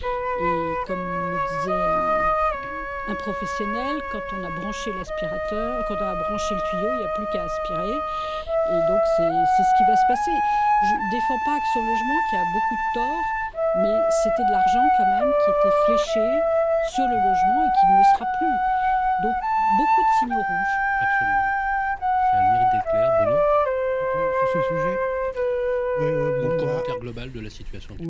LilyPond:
\new Staff \with { instrumentName = "flute" } { \time 4/4 \tempo 4 = 71 b'4 cis''4 dis''4 cis''4~ | cis''2 dis''2~ | dis''2 e''4 fis''4 | gis''4 a''2. |
e''4 fis''4 d''4 e''4 | fis''4 g''8 fis''4. a''4 | g''2 fis''4 e''8 d''8 | c''2 b'2 | }